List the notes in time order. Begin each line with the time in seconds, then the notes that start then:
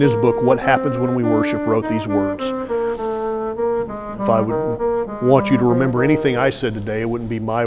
0.00 A#3
0.60 C4
1.20 D4
1.81 D#4
2.07 D4
2.37 C4
2.67 A#3
2.96 A3
3.55 A#3
3.87 G#3
4.17 G3
4.47 D#3
4.77 A#3
5.06 G#3
5.35 G3
5.68 F3
5.93 D#3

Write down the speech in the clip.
his book, What Happens When We Worship, wrote these words. If I would want you to remember anything I said today, it wouldn't be my